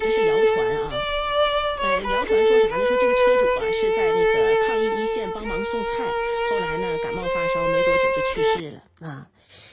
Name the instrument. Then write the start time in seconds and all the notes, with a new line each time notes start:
violin
0.00 A4
0.90 D5
1.77 C#5
2.03 B4
2.28 A4
2.70 B4
3.59 A4
5.43 A#4
7.22 C5
8.36 A4